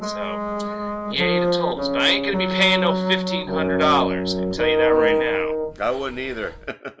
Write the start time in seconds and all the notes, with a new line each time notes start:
0.00 G#3
1.17 F3
1.74 C#3
2.32 F#3
3.45 F#2
4.57 D#3